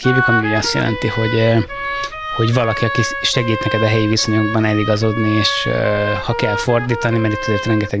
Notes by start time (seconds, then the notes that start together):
0.03 F#4
0.42 G#4
0.62 A#4
0.83 B4
1.68 C#5
2.10 D#5
2.51 C#5
3.32 C5
4.17 C#5
4.57 D#5
5.00 C#5
5.82 C5
6.27 A#4
6.66 G#4
6.89 A#4
7.09 C5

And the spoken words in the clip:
hívjuk, ami ugye azt jelenti, hogy hogy valaki, aki segít neked a helyi viszonyokban eligazodni, és ha kell fordítani, mert itt azért rengeteg